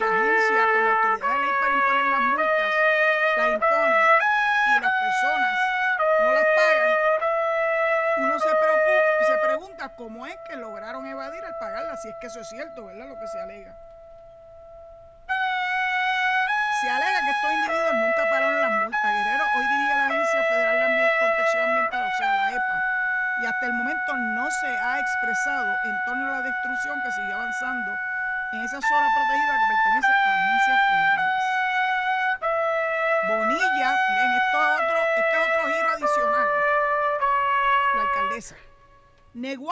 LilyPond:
\new Staff \with { instrumentName = "trumpet" } { \time 4/4 \tempo 4 = 50 a'4 cis''4 dis''4 e''8 gis''8 | fis''4 dis''4 e''4 dis''4 | e''1~ | e''8. fis''4 gis''4 e''4 gis''16~ |
gis''8. e''4. fis''16 g''16 fis''4~ fis''16~ | fis''1 | a''4 g''4 fis''4 e''4 | fis''4 e''4 d''4 cis''4 | }